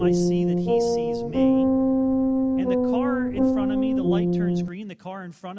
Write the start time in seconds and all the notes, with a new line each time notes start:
0.00 F3
0.66 A#3
1.33 C4
2.64 B3
3.36 C4
4.02 F3